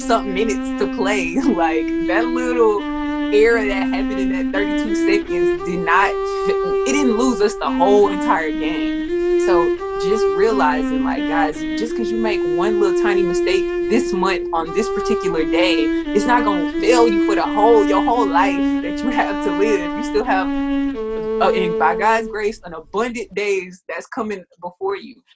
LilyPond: \new Staff \with { instrumentName = "viola" } { \time 4/4 \tempo 4 = 86 c'2 e'2 | d'4 c'4. d'8 e'8 f'8 | g'2. c'8 d'8 | dis'4 f'4 g'4 c'4 |
d'8 dis'8 f'2.~ | f'4 g'4 e'4 d'4 | e'4 d'4 cis'4 d'4~ | d'4 cis'4 a2 | }